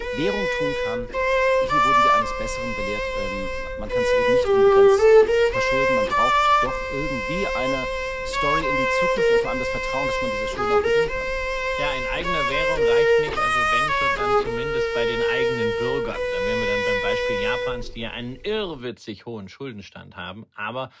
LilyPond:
\new Staff \with { instrumentName = "viola" } { \time 4/4 \tempo 4 = 108 b'2 c''4 d''4 | c''2. b'4 | g'4 a'8 ais'8 c''4 d''4 | c''2. cis''8 c''8~ |
c''8 ais'8 c''2 gis'8 ais'8 | c''2 cis''8 c''8 ais'4 | dis''4 cis''8 gis'8 ais'2~ | ais'4 b'2. | }